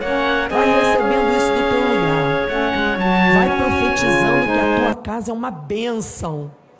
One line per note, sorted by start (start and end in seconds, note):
0.00 0.50 A#3
0.00 0.51 C#4
0.00 0.49 C#5
0.00 0.50 F#5
0.49 0.98 C4
0.49 2.49 G#4
0.49 0.99 D#5
0.49 0.99 G#5
0.98 2.47 C#4
0.98 4.47 C#5
0.98 2.48 F5
2.48 2.73 A3
2.48 2.97 C#4
2.48 2.98 F#5
2.75 2.97 G#3
2.97 3.46 F#3
2.97 3.97 F#4
2.97 3.47 A5
3.47 3.96 C#4
3.47 4.93 G#5
3.97 4.45 C#3
3.97 4.44 F4
4.44 4.93 G#3
4.44 4.93 D#4
4.44 4.93 C5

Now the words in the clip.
Vai recebendo isso do teu lugar. Vai profetizando que a tua casa é uma bênção.